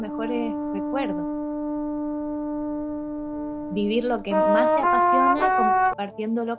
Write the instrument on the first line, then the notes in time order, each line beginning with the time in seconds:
trombone
0.00 D4
4.30 D#4
4.82 F4
5.41 F#4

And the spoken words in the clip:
mejores recuerdos. Vivir lo que más te apasiona, compartiéndolo